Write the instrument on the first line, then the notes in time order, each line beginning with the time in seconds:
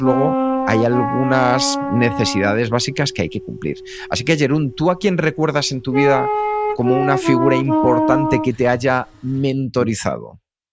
saxophone
0.00 C4
0.86 C#4
2.55 F#4
5.90 G#4
6.80 F#4
7.20 E4
7.64 D#4